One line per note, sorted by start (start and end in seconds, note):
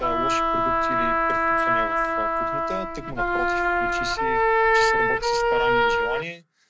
0.00 3.10 E4
3.16 4.16 F4
4.16 5.20 A4
5.21 6.23 A#4